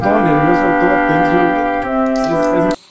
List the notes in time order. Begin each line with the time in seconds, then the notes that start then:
0.00 B3 D4 G4 F5
1.82 C4 E5
1.90 C4
2.29 B3 D4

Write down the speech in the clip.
todo nervioso, todo tenso, güey. Es, es más